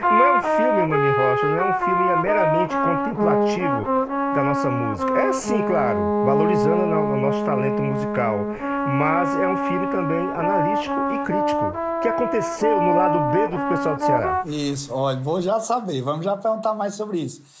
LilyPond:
\new Staff \with { instrumentName = "trombone" } { \time 4/4 \tempo 4 = 133 f'4 dis'4 gis'4. fis'8 | f'4 dis'4 cis'4 gis4 | cis'8 c'8 cis'2 c'4 | gis1~ |
gis2. cis'4~ | cis'2. d'4 | cis'4 d'4 e'2 | d'2 cis'4 d'8 fis'8 | }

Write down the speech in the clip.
Não é um filme, Mami Rocha, não é um filme meramente contemplativo da nossa música. É sim, claro, valorizando o nosso talento musical, mas é um filme também analítico e crítico. O que aconteceu no lado B do pessoal do Ceará? Isso, olha, vou já saber, vamos já perguntar mais sobre isso.